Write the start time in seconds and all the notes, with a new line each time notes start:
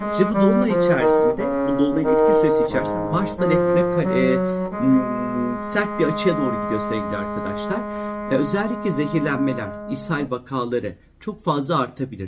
0.00 G#3
0.32 G3
0.68 F3
0.99 D#3
1.37 C#3
2.02 D#3
2.68 G#2
3.37 F3
4.03 F#3
4.70 G#3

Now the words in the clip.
İşte bu dolunay içerisinde bu dolunayın etki süresi içerisinde Mars'ta Neptün'e e, hmm, sert bir açıya doğru gidiyor sevgili arkadaşlar. E, özellikle zehirlenmeler, ishal vakaları çok fazla artabilir.